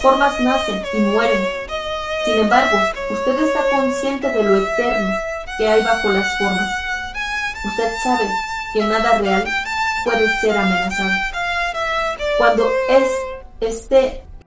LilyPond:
\new Staff \with { instrumentName = "violin" } { \time 4/4 \tempo 4 = 143 dis''2 cis''2 | dis''2 e''4 cis''4~ | cis''2 e''2~ | e''4 fis''2.~ |
fis''4 gis''4 a''2~ | a''4 e''4 f''8 g''8 a''4 | g''4 f''4 g''4 f''4 | e''4 d''4 c''2 | }